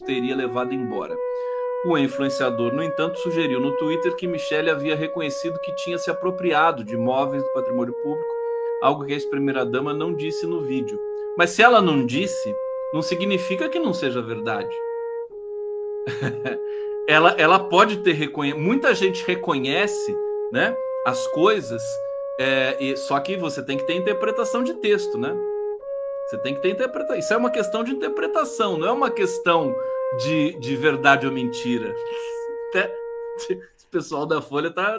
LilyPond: \new Staff \with { instrumentName = "horn" } { \time 4/4 \tempo 4 = 57 fis'4 b'4 cis''4 b'4 | cis''2~ cis''8 c''4 ais'8~ | ais'8 gis'2~ gis'8 ais'8 c''8~ | c''4. ais'4 gis'4.~ |
gis'4. ais'4 gis'4 c''8~ | c''8 cis''2 c''4 gis'8~ | gis'8 cis''4 dis''4 gis'8 ais'4 | c''4 ais'2. | }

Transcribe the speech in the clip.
teria levado embora. O influenciador, no entanto, sugeriu no Twitter que Michele havia reconhecido que tinha se apropriado de imóveis do patrimônio público, algo que a ex-primeira-dama não disse no vídeo. Mas se ela não disse, não significa que não seja verdade. ela, ela pode ter reconhecido. Muita gente reconhece né, as coisas é, e, só que você tem que ter interpretação de texto, né? Você tem que ter interpretação. Isso é uma questão de interpretação, não é uma questão de, de verdade ou mentira. Até, o pessoal da Folha está